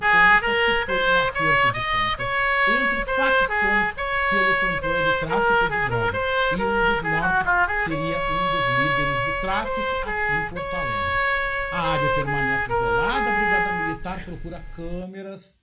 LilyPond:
\new Staff \with { instrumentName = "oboe" } { \time 4/4 \tempo 4 = 137 gis'4 ais'4 c''4 cis''4 | dis''4 cis''2 c''4 | gis'4 cis''2 c''4 | ais'4 gis'8 ais'8 c''4 ais'4 |
gis'8 fis'8 f'8 gis'8 cis''2~ | cis''2 c''4 gis'4 | cis''2. c''4 | gis'4 ais'4 gis'2 | }